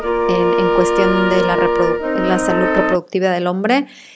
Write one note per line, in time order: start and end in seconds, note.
0.00 1.98 A#3
0.00 2.00 F4
0.00 2.46 A#4
0.00 1.98 D5
1.99 2.96 C4
1.99 2.96 D#4
1.99 2.96 D#5
2.46 2.95 A4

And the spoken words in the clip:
en, cuestión de la, salud reproductiva del hombre